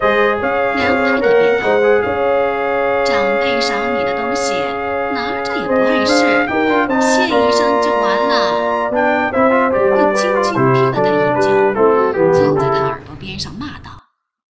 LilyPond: <<
  \new Staff \with { instrumentName = "trumpet" } { \time 4/4 \tempo 4 = 148 dis''4 f''2 fis''4~ | fis''4 f''2.~ | f''1~ | f''2 dis''4 f''4 |
g''4 a''4 ais''2~ | ais''2 g''4 e''4 | d''2 c''4 d''4 | b'4 a'4 g'4 a'4 | }
  \new Staff \with { instrumentName = "horn" } { \time 4/4 c''4 cis''2. | c''4 cis''2.~ | cis''1~ | cis''2 c''2 |
ais'4 c''4 d''2~ | d''2. c''4~ | c''4 b'4 g'4 a'4 | g'4 e'8 fis'8 g'2 | }
  \new Staff \with { instrumentName = "trombone" } { \time 4/4 gis'2. ais'4 | dis'8 gis'2.~ gis'8~ | gis'1~ | gis'1 |
g'8 f'8 dis'4 f'2~ | f'2 d'4 e'8 f'8 | g'8 d'8 g'8 f'8 e'4 d'4~ | d'4 c'4 b4 e'4 | }
  \new Staff \with { instrumentName = "tuba" } { \time 4/4 gis4 cis'4 c'4 ais4 | gis4 cis'2.~ | cis'1~ | cis'2 c'4 d'4 |
dis'8 d'8 c'4 ais2~ | ais2 b4 c'4 | g2 c4 fis4 | g4 a4 e8 d8 cis4 | }
>>